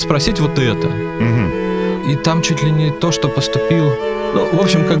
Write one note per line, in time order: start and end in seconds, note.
0.00 1.49 E3
0.00 4.00 E4
0.00 1.50 G#4
0.00 2.98 B4
1.50 2.02 F#3
1.50 2.00 A4
2.02 3.01 G#3
2.02 3.01 B4
3.00 3.99 A3
3.00 4.99 A4
3.00 3.99 C#5
3.99 4.49 G#3
3.99 4.99 F#4
3.99 4.99 D5
4.51 4.99 F#3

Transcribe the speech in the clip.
спросить вот это. Угу. И там чуть ли не то, что поступил ну, в общем, как